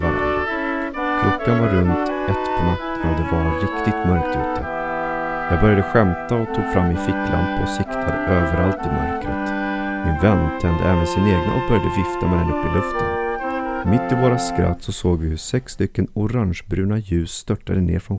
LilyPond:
<<
  \new Staff \with { instrumentName = "flute" } { \time 4/4 \tempo 4 = 130 d''4 e''4 fis''4 e''4 | fis''8 gis''8 a''4 gis''2 | fis''2 e''2~ | e''2 fis''4 g''4~ |
g''4 e''2 fis''4 | g''2. a''4~ | a''1 | g''2 f''2 | }
  \new Staff \with { instrumentName = "oboe" } { \time 4/4 a'2 d''4 cis''8 b'8 | a'8 b'2~ b'8 cis''4~ | cis''4 b'8 a'8 g'2~ | g'2 a'4 b'4~ |
b'4 g'2 a'4 | b'2 c''2~ | c''2. d''4~ | d''4 c''8 ais'8 a'2 | }
  \new Staff \with { instrumentName = "clarinet" } { \time 4/4 fis'4 e'4 d'4 a'8 gis'8 | fis'2 e'2~ | e'4 dis'4 b2~ | b2 c'4 d'4~ |
d'4 c'8 d'8 e'8 d'8 c'4 | d'2 e'4 f'4~ | f'1~ | f'4 e'4 c'2 | }
  \new Staff \with { instrumentName = "bassoon" } { \time 4/4 d'4 cis'4 b4 cis'4 | d'4 dis'4 e'8 dis'8 cis'8 b8 | a4 b4 e2~ | e2 a4 g4~ |
g4 c4 c'8 b8 a4 | g2 c'4 f4~ | f2 f'8 e'8 d'8 c'8 | ais4 c'4 f2 | }
>>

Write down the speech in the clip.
varandra. Klockan var runt ett på natten och det var riktigt mörkt ute. Jag började skämta och tog fram min ficklampa och siktade överallt i mörkret. Min vän tände även sin egna och började vifta med den upp i luften. Mitt i våra skratt så såg vi hur sex stycken orangebruna ljus störtade ner från